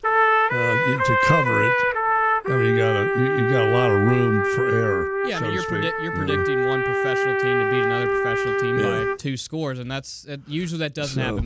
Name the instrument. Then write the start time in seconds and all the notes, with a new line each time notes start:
trumpet
0.03 A4
0.49 B4
0.98 C5
1.45 B4
1.94 A4
2.45 G4
5.33 A4
6.28 G4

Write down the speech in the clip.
uh, to cover it, I mean, you got a you got a lot of room for error. Yeah, I mean, you're predi- you're predicting one professional team to beat another professional team yeah. by two scores, and that's usually that doesn't so, happen.